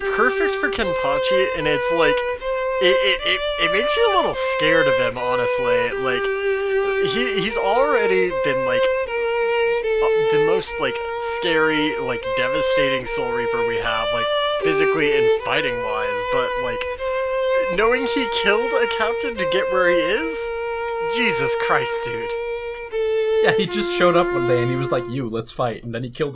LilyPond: \new Staff \with { instrumentName = "violin" } { \time 4/4 \tempo 4 = 76 g'4 c''4 b'4 c''4 | d''4. c''4 b'4 g'8~ | g'4. ais'4 c''4 ais'8~ | ais'8 a'4 ais'2 c''8~ |
c''8 ais'4 d''4 g'8 a'8 b'8~ | b'4. c''4 ais'4.~ | ais'8 c''4 ais'2~ ais'8~ | ais'4 a'4 f'2 | }